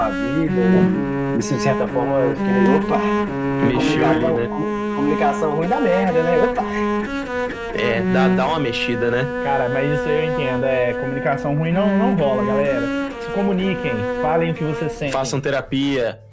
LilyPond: \new Staff \with { instrumentName = "cello" } { \time 4/4 \tempo 4 = 128 cis'4 fis4 cis4 gis4 | cis4 g4 gis4 cis4 | dis4 gis2. | ais4 b4 gis4 cis'8 b8 |
ais8 gis8 fis4 b2~ | b1~ | b4 g4 gis4 cis'4 | ais4 b2 ais4 | }